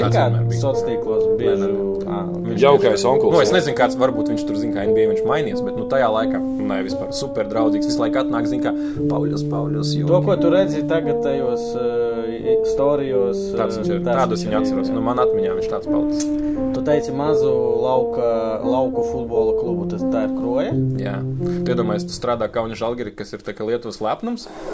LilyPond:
\new Staff \with { instrumentName = "tuba" } { \time 4/4 \tempo 4 = 87 ais,4 ais8 a8 g4 f4 | g8 a8 ais8 c'8 d'4 a4 | b4 c'4 cis'4 d'4~ | d'4 d2 d'4 |
ais2 a4 g4 | f4 c'4 a4 d'4 | c'8 ais8 a4 ais4 c'8 ais8 | a8 f8 c'4 c4 f4 | }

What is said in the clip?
tāds kā bija, sociālos bieži. Ā, ok. Viņš Jaukais onkulis. Nu, es nezinu, kāds varbūt viņš tur zina, kā NBA viņš mainījies, bet nu, tajā laikā, nē, vispār super draudzīgs. Visu laiku atnāk, zina, kā Pauļus, Pauļus. To, ko tu redzi tagad tajos uh, storijos, Tāds viņš ir. Tādus viņš ir, atceros. jā. Nu, man atmiņā viņš tāds palicis. Tu teici mazu lauka, lauku futbola klubu, tas tā ir kroja. Jā. Tu iedomājies, tu strādā Kaunis Žalgiri, kas ir Lietuvas lepnums,